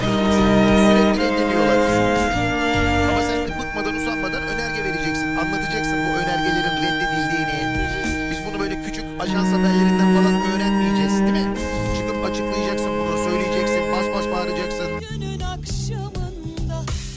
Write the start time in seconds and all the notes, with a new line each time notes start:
0.00 G3 D#4 A#4 D#5
1.16 G#3 C5 F5
2.31 A#3 D4 A#4
3.47 D#3 D#4 G5
9.25 F#3 A#5
10.40 G3
11.54 G#3 C5 G#5